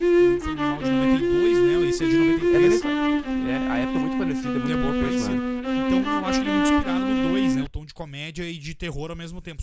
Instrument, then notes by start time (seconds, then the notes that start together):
viola
0.01 F4
0.41 D#4
0.57 D4
0.81 C4
1.19 F4
2.00 E4
2.41 F4
2.82 D4
3.23 C4
4.43 B3
5.63 C4
6.04 D4
6.23 C4
6.45 D4
6.83 C4